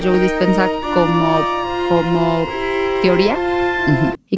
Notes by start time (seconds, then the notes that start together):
0.00 D#4 A#4 G5
0.41 A#5
0.81 D4 F4 D5
1.23 D#4
1.63 F4 C5
2.49 E4 G4
3.31 F4 A5
3.74 E4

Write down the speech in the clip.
Joe Dispensa como, como teoría y